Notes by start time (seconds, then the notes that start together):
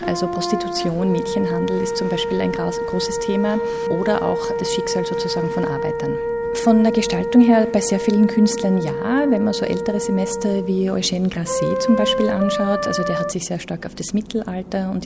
0.00 F4
0.97 A#4
11.44 C5
12.39 D5